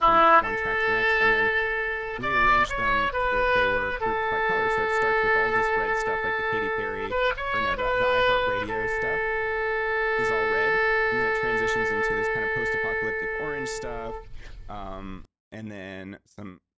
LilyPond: \new Staff \with { instrumentName = "oboe" } { \time 4/4 \tempo 4 = 135 e'4 a'2.~ | a'4 d''4 cis''4 b'4~ | b'4 a'2.~ | a'1 |
b'8 cis''4 b'2 a'8~ | a'1~ | a'1~ | a'1 | }